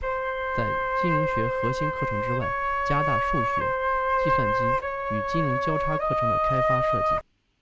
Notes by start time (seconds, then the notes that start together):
0.02 C5
2.41 C#5
3.60 C5
4.81 C#5
5.99 D#5